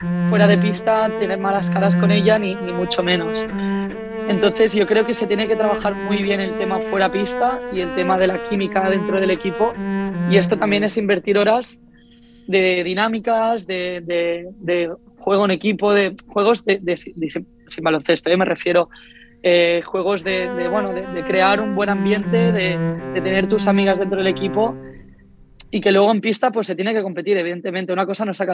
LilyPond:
\new Staff \with { instrumentName = "cello" } { \time 4/4 \tempo 4 = 77 f4 a4 f4 ais4 | a8 g8 a4 ais4 a8 g8 | a4 b4 c'8 ais8 gis4 | ais8 g8 f8 dis8 ais2~ |
ais1~ | ais1~ | ais2 b4 c'4 | g8 f8 e8 c8 g4 c4 | }